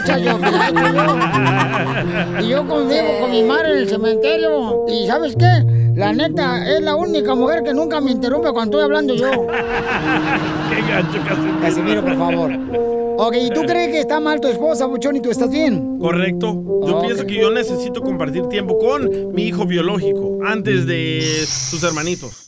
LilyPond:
\new Staff \with { instrumentName = "tuba" } { \time 4/4 \tempo 4 = 90 f4 e4 c4 f4 | ais4 a8 g8 a4 ais4 | ais,4 dis8 f8 g8 gis8 ais4 | c'8 ais8 gis4 ais4 dis4~ |
dis4 dis'4 c'4 ais4~ | ais2. c'4 | f4 g4 a8 b8 c'8 b8 | a8 g8 f4 g4 c4 | }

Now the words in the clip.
echar yo, me echo yo. Y yo convivo con mi madre en el cementerio. Y ¿sabes qué? La neta, es la única mujer que nunca me interrumpe cuando estoy hablando yo. Qué gancho, Casimiro. Casimiro, por favor. Ok, ¿y tú crees que está mal tu esposa, Buchón, y tú estás bien? Correcto. Yo pienso que yo necesito compartir tiempo con mi hijo biológico antes de sus hermanitos.